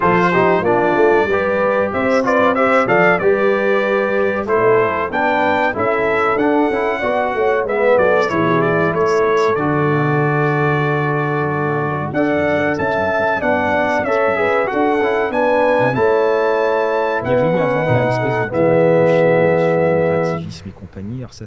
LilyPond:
<<
  \new Staff \with { instrumentName = "trumpet" } { \time 4/4 \tempo 4 = 94 c''4 d''2 e''8 d''8 | e''8 f''8 d''2 c''4 | g''4 e''4 fis''2 | e''8 d''8 cis''8 d''8 cis''4 d''4~ |
d''2. fis''4 | a''4 fis''4 e''4 fis''4 | gis''4 a''2 fis''4~ | fis''4 e''2. | }
  \new Staff \with { instrumentName = "horn" } { \time 4/4 a'8 g'8 f'4 b'4 c''8 b'8 | c''8 d''8 b'2 a'4 | b'4 a'2 d''8 cis''8 | b'8 a'8 gis'4 a'2~ |
a'2. d''4 | e''4 d''4 cis''8 b'8 a'4 | b'4 cis''2 b'4~ | b'8 a'8 gis'2. | }
  \new Staff \with { instrumentName = "trombone" } { \time 4/4 f'8 dis'8 d'4 g'4. f'8 | g'8 a'8 g'2 e'4 | d'4 e'4 d'8 e'8 fis'4 | b4 e'2 fis'4~ |
fis'2. a'4~ | a'4 d'4 a'8 gis'8 fis'8 e'8 | d'4 e'2~ e'8 cis'8 | dis'4 b2. | }
  \new Staff \with { instrumentName = "tuba" } { \time 4/4 f4 ais8 a8 g4 c'4~ | c'8 f8 g2 a4 | b4 cis'4 d'8 cis'8 b8 a8 | gis8 fis8 e4 a4 d4~ |
d2. d'4 | cis'4 b4 cis'4 d'8 cis'8 | b4 a2 b4 | b,4 e2. | }
>>